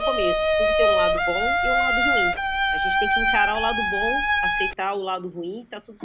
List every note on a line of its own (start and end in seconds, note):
0.00 1.18 D#5
1.18 2.35 F5
2.36 3.53 G5
3.54 4.72 G#5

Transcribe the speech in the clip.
começo: tudo tem um lado bom e um lado ruim. A gente tem que encarar o lado bom, aceitar o lado ruim e tá tudo